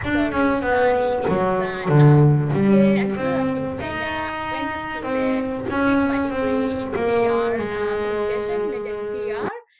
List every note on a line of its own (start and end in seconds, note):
0.03 0.31 D4
0.31 0.62 C#4
0.62 1.25 B3
1.28 1.88 F#3
1.88 2.51 D3
2.53 3.16 G3
3.16 3.79 C4
3.80 5.02 D#4
5.02 5.66 C4
5.70 6.30 C#4
6.30 6.93 C4
6.95 7.58 A#3
7.58 9.48 G#3